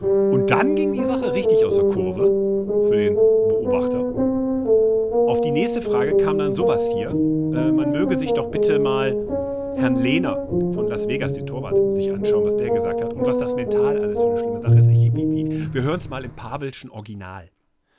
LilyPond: \new Staff \with { instrumentName = "tuba" } { \time 4/4 \tempo 4 = 123 g2 c'8 b8 a8 g8 | fis8 g4 gis4 a4 b8~ | b8 c'4 a4 ais4. | gis8 g4 ais4 dis4 dis'8 |
d'8 c'8 ais8 gis4. cis'4 | c'4 cis'8 f8 gis4 cis4 | g4 gis4 ais4 b4 | gis4 ais4 ais,4 dis4 | }